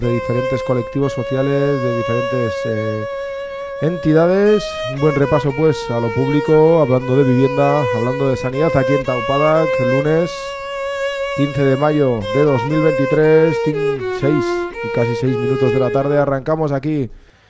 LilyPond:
\new Staff \with { instrumentName = "violin" } { \time 4/4 \tempo 4 = 118 c''2 cis''2~ | cis''1~ | cis''8. dis''4 cis''8 b'8 ais'4~ ais'16~ | ais'4.~ ais'16 b'2~ b'16~ |
b'8. c''4 cis''4 c''4 cis''16~ | cis''1 | c''8 ais'8 c''4 ais'4 gis'8 fis'8 | f'4 ais'4 gis'2 | }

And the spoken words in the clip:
de diferentes colectivos sociales, de diferentes eh, entidades. Un buen repaso pues a lo público, hablando de vivienda, hablando de sanidad aquí en Taupadac, lunes 15 de mayo de 2023, 6 y casi 6 minutos de la tarde. Arrancamos aquí